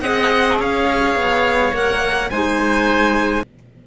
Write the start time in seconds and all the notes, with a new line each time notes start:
0.00 C4 G#4 D#5 F#5
0.58 C#4 C#5 F5
1.15 B3
1.73 A#3 A#4 F#5
2.30 G#3 D#4 C5 G#5